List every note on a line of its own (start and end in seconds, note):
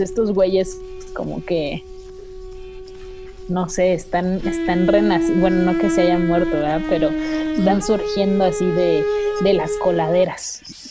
0.00 4.42 F#4
4.42 6.65 E4
6.66 7.77 D#4
7.79 10.25 G#4